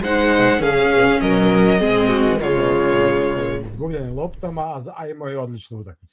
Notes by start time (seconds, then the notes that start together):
0.00 G#3 D#4 C5 F#5
0.58 C#4 G#4 F5
1.20 F#3 A#4 D#5
1.78 G#3 C4 G#4
2.08 F#4
2.40 C#3 G#3 F4 C#5